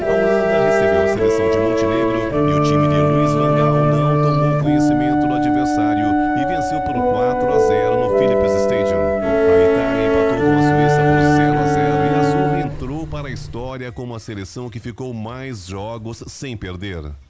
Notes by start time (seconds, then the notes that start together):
0.00 G3 G4 A#4 E5
1.15 A3 E4 A4 C#5
2.31 D3 A3 D5
4.62 D4 F#5
6.35 C#4
6.94 B3 B4
7.49 A3
8.08 G3 E5
9.22 A3 C#4 A4
10.37 D3 D4 F#5
11.55 C#4